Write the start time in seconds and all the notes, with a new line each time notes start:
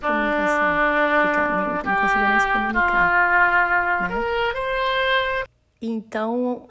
0.02 D4
1.84 G4
2.73 F4
4.09 A#4
4.53 C5